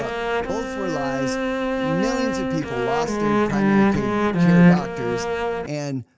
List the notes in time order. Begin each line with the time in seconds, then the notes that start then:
0.00 A#3
0.44 C4
2.63 A#3
3.06 G#3
3.51 G3
3.95 G#3
4.34 F3
4.77 A#3